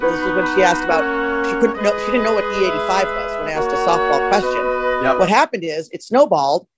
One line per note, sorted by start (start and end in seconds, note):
0.00 0.86 B3
0.00 0.88 D#4
0.00 1.74 F#4
0.00 0.86 B4
0.86 1.75 A#3
0.86 1.76 C#4
0.86 1.74 C#5
1.74 3.51 G#3
1.74 3.53 G#4
1.74 3.52 B4
1.74 2.62 D#5
2.63 3.51 E5
3.53 4.39 A#3
3.53 5.28 F#4
3.53 4.40 C#5
3.53 4.42 F#5
4.39 5.27 B3
4.39 5.28 B4
4.39 5.28 D#5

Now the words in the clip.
This was when she asked about she couldn't know she didn't know what E85 was when asked a softball question. Yeah. What happened is it snowballed.